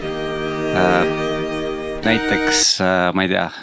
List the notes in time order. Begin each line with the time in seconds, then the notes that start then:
0.00 D#3 A#3 G4 D#5
2.02 D#4 A#4 F#5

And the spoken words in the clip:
Äh, näiteks äh, ma ei tea,